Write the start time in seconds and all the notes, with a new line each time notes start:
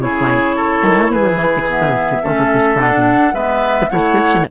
0.00 C#3 E4 G#4 C#5
0.55 A4
0.81 D#3
1.11 E3 G#4 B4
1.68 B3 E5
2.22 A3 C#4 A4
2.78 D4 F#5
3.33 G#3 B3 B4 E5
3.89 A3 E4 C#5 F#5